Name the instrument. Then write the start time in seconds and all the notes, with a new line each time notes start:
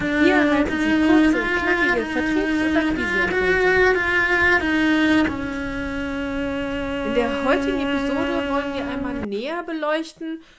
cello
0.00 D4
0.68 D#4
1.32 F4
1.96 D#4
2.96 F4
3.31 F#4
3.94 F4
4.60 D#4
5.27 C#4